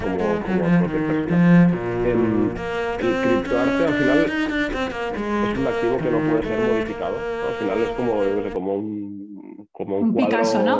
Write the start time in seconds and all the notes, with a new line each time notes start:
0.00 A#3
0.19 G#3
0.46 F#3
0.63 F3
0.85 D#3
1.29 F3
1.72 A#2
2.56 A#3
3.01 C4
3.45 C#4
3.87 D4
4.28 D#4
4.49 D4
4.73 C4
4.91 A#3
5.16 G#3
5.55 A#3
5.99 D#3
6.44 A3
6.86 A#3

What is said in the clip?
Como, como a cualquier persona. Em, el criptoarte al final es un activo que no puede ser modificado. Al final es como, yo sé, como un, como un, Picasso, ¿no?